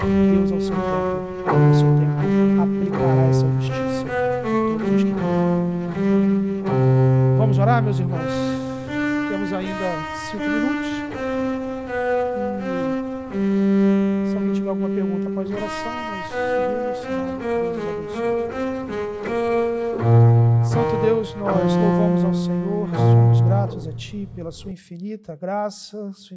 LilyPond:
\new Staff \with { instrumentName = "double bass" } { \time 4/4 \tempo 4 = 81 g4 fis4 d4 g4 | c4 c'8 b8 a8 g8 f4 | g4 c2 c'4 | d'4 dis'4 d'4 c'4 |
b4 c'4 g2~ | g4 dis'4 b4 c'8 ais8 | gis8 ais8 c'8 gis8 ais4 ais,4 | dis4 f2 ais,4 | }